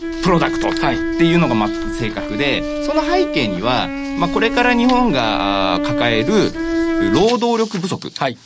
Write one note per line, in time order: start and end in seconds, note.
0.00 2.16 E4
2.16 3.61 D4
3.62 5.06 C#4
5.08 6.53 D4
6.53 7.23 E4